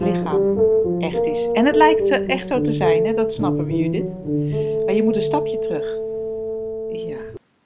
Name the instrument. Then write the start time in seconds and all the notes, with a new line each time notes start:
tuba
0.00 F3
0.30 G3
0.56 A3
0.84 F3
1.13 A#3
1.71 A3
1.98 G3
2.26 F#3
2.54 D3
2.80 A3
3.38 D3
3.69 E3
3.96 F#3
4.25 D3
4.51 A3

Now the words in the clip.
lichaam echt is. En het lijkt eh, echt zo te zijn, hè? dat snappen we, Judith. Maar je moet een stapje terug. Ja.